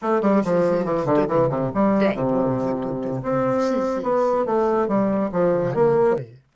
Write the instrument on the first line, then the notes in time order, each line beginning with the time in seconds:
bassoon
0.02 A3
0.21 G3
0.44 F3
0.84 E3
1.05 D3
1.28 E3
1.49 C3
1.74 G3
2.14 C3
3.22 C4
4.03 B3
4.45 A3
4.87 G3
5.32 F3
5.74 A#3